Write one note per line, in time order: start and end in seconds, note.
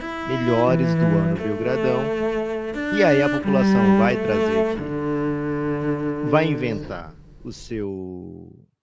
0.00 0.68 E4
0.68 1.36 E3
1.38 2.74 A3
2.74 3.42 D4
3.43 4.09 G3
4.09 4.77 A3
4.78 6.82 D3